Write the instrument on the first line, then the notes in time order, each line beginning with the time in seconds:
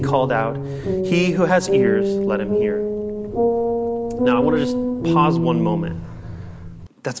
tuba
0.00 C#3
0.84 F#3
1.66 G3
2.47 G#3
3.34 A#3
4.17 B3
5.01 E3